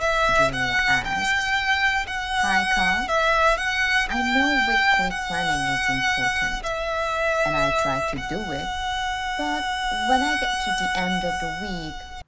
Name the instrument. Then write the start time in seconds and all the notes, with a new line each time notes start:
violin
0.00 E5
0.53 F#5
1.04 G5
2.07 F#5
3.08 E5
3.57 F#5
4.10 G5
5.10 F#5
6.62 E5
8.17 F#5